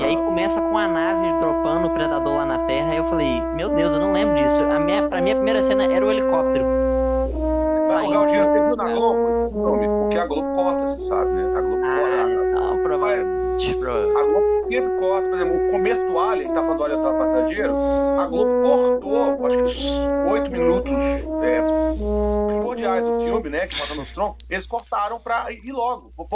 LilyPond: \new Staff \with { instrumentName = "horn" } { \time 4/4 \tempo 4 = 82 e'1~ | e'4 d'2 c'4~ | c'2 dis'4 d'4 | ais4 gis4 cis'4 fis'4~ |
fis'2. gis'4 | fis'2~ fis'8 e'8 dis'4 | cis'4 b4 cis'8 b8 cis'4 | b8 cis'8 dis'4 gis4 ais4 | }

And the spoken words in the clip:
E aí começa com a nave dropando o predador lá na Terra, e eu falei, meu Deus, eu não lembro disso. A minha, pra mim a primeira cena era o helicóptero. Mas, o Galdino, você viu na Globo esse filme? Porque a Globo corta, você sabe, né? A Globo ah, corta. Não, provavelmente. A Globo sempre corta, por exemplo, o começo do Alien, a gente tá falando do Alien Tava Passageiro, a Globo cortou, acho que os oito minutos é, primordiais do filme, né? Que mata nos troncos, eles cortaram pra ir logo.